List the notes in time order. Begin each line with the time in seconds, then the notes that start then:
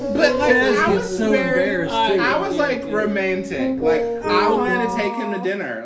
0.00 C#4
0.20 B3
0.44 A#3
0.59 G#3
0.86 F#3
1.25 C#4
3.57 C4
3.81 A#3
4.24 G#3
4.65 F#3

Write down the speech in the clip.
but like Chaz I gets was so very, embarrassed I- too. I was Yeah, like dude. romantic. Like I wanted to take him to dinner.